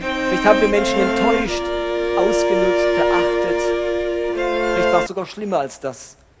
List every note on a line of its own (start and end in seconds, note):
0.00 0.73 C4
0.00 0.73 D#4
0.00 1.45 C5
0.00 0.72 G5
0.74 1.43 A3
0.74 1.45 C4
0.74 1.47 F5
1.43 4.33 A#3
1.43 5.06 F4
1.43 4.34 A#4
1.43 4.36 D5
4.33 5.06 A3
4.33 5.06 C5
4.33 5.06 F5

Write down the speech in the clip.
Vielleicht haben wir Menschen enttäuscht, ausgenutzt, verachtet. Vielleicht war es sogar schlimmer als das.